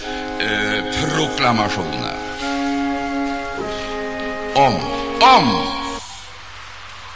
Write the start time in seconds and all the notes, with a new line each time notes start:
0.00 C4 D#4 G#4 F#5
2.38 C#4 F5
3.60 G#3 C4 D#5
4.80 A#3 C#4 C#5
5.38 A#4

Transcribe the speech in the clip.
eh, proklamationen. Om, om